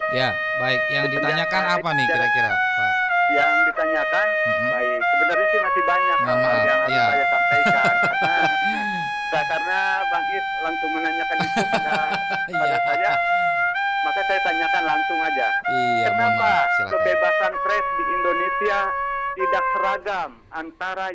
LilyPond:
\new Staff \with { instrumentName = "trumpet" } { \time 4/4 \tempo 4 = 96 dis''2. gis''4 | fis''4 f''4 dis''2 | f''8 dis''8 cis''4 dis''4 f''4~ | f''4 g''4 gis''2 |
g''1 | f''2 g''2~ | g''4 f''2 dis''4 | cis''2. c''4 | }